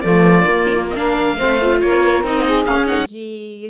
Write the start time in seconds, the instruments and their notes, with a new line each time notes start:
0.00 cello F3, viola A3, saxophone F4, oboe D5
0.44 viola A#3, cello A#3
0.90 viola C4 D4, oboe D#5 F5
0.97 saxophone A#4
1.37 cello A3, viola C4, saxophone C5
1.61 viola F4
1.81 cello A#3, saxophone A#4, oboe C#5
2.23 cello C4, viola D#4, oboe D#5
2.45 saxophone G#4
2.65 viola C#4, cello C#4, oboe F5
2.86 viola D#4, oboe F#5